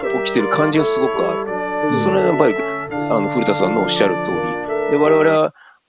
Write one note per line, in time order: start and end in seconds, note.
0.00 0.73 G3
0.00 0.38 G4
0.00 0.71 A#4
0.00 0.37 E5
0.37 0.74 F4
0.37 0.72 D5
0.74 1.11 A3
0.74 1.47 E4
0.74 4.32 A4
0.74 1.45 C#5
1.13 1.48 G3
1.46 1.81 F#3
1.46 2.54 D4
1.46 2.17 D5
1.81 2.16 D3
2.16 2.87 A3
2.16 2.88 E5
2.56 2.90 C#4
2.88 3.60 D3
2.88 5.36 D4
2.88 3.95 F5
3.60 4.32 F3
3.95 4.66 D5
4.32 4.66 A#3
4.32 4.67 F4
4.66 5.02 A3
4.66 5.36 A#4
4.66 5.36 E5
5.03 5.36 G3